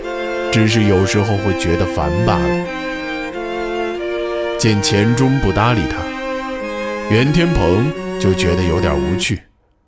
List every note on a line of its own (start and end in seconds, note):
0.00 0.66 A3
0.00 1.33 F4
0.00 0.68 C5
0.00 0.67 F5
0.67 1.34 A#3
0.67 1.34 D5
0.67 1.99 G5
1.34 1.98 C4
1.34 2.00 E4
1.34 3.97 C5
1.98 2.64 F3
1.98 2.65 F4
1.98 2.65 A5
2.65 2.99 C4
2.65 3.31 D#4
2.65 3.31 G5
3.00 3.33 A#3
3.31 3.95 A3
3.31 4.61 F4
3.31 3.99 F5
3.95 4.61 A#3
3.95 5.95 A#4
3.95 4.64 D5
4.61 5.29 D#3
4.61 7.25 D#4
4.61 6.62 G5
5.29 5.95 D#4
5.95 6.59 C4
5.95 7.24 C5
6.59 7.25 G#3
6.59 7.94 G#5
7.24 7.94 C#4
7.24 7.93 F4
7.24 9.22 C#5
7.93 9.24 F#3
7.93 8.57 F#4
7.93 9.24 A#5
8.57 9.23 F4